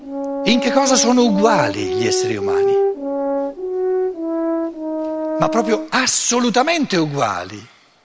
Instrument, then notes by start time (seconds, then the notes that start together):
horn
0.00 C#4
1.18 D4
1.75 F#4
2.36 G4
2.94 C#4
3.57 F#4
4.13 E4
4.71 D#4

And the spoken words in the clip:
in che cosa sono uguali gli esseri umani? ma proprio assolutamente uguali,